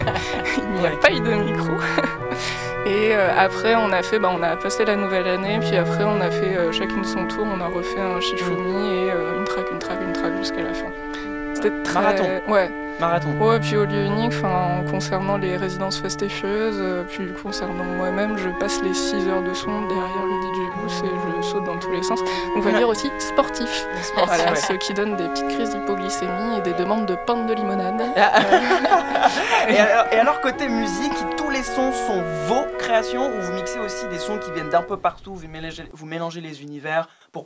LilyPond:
<<
  \new Staff \with { instrumentName = "flute" } { \time 4/4 \tempo 4 = 55 b'4. cis''8 d''4 cis''4 | d''4 e''4 cis''2 | d''4 e''4 fis''2~ | fis''1 |
gis''2 ais''4 gis''4 | ais''4 gis''2 f''4~ | f''4 fis''4 gis''4 fis''4 | gis''4 fis''8 e''8 dis''2 | }
  \new Staff \with { instrumentName = "trumpet" } { \time 4/4 fis'4 gis'8 ais'8 b'4 ais'4 | b'4 gis'4 a'4 cis''4 | b'4 a'2.~ | a'1 |
gis'4 cis''2.~ | cis''4 c''8 b'8 c''4 cis''4~ | cis''2 b'4 ais'4 | cis''2 b'2 | }
  \new Staff \with { instrumentName = "viola" } { \time 4/4 dis'4 e'4 fis'2~ | fis'4 gis'4 e'4 fis'4~ | fis'4 e'4 d'2~ | d'1 |
dis'4 f'4 fis'4 gis'4 | fis'8 f'8 dis'4 gis'2~ | gis'4 fis'2. | e'4 fis'2. | }
  \new Staff \with { instrumentName = "double bass" } { \time 4/4 b4 e4 b,4 fis4 | b4 e4 a4 ais4 | b4 cis'4 d'2 | d2. d'4 |
c'4 cis'4 fis4 f4 | fis4 gis2 cis'4 | b4 ais4 b8 cis'8 dis'4 | cis'8 b8 ais4 b2 | }
>>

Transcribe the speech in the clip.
Il n'y a Ouais. pas eu de micro. Et euh, après, on a fait, bah, on a passé la nouvelle année, puis après, on a fait euh, chacune son tour, on a refait un Shifumi et euh, une track, une track, une track jusqu'à la fin. C'était très... Marathon. Ouais. Marathon. Ouais, puis au lieu unique, enfin, concernant les résidences Fast et Furieuses, euh, puis concernant moi-même, je passe les 6 heures de son derrière le DJ booth et je saute dans tous les sens. Donc, on va Ouais. dire aussi sportif. sportif, Voilà, ouais. ce qui donne des petites crises d'hypoglycémie et des demandes de pinte de limonade. et, alors, et alors, côté musique, tous les sons sont vos créations ou vous mixez aussi des sons qui viennent d'un peu partout, vous mélangez, vous mélangez les univers pour